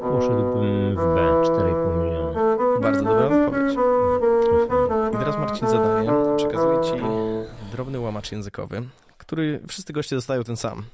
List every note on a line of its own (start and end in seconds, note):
0.00 0.93 B2
0.94 2.33 E3
2.33 2.56 A3
2.57 2.79 B3
2.79 3.03 C#4
3.03 3.26 A3
3.27 3.50 D4
3.50 3.73 C#4
3.74 4.20 B3
4.20 4.66 A#3
4.68 4.88 B3
4.88 5.11 A3
5.11 5.58 G#3
5.61 6.04 A3
6.04 6.51 D3
6.53 6.97 E3
6.97 7.44 A2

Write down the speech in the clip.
Poszedłbym w B. 4,5 miliona. Bardzo dobra odpowiedź. trafiony. I teraz Marcin zadanie. Przekazuję ci drobny łamacz językowy, który wszyscy goście dostają ten sam.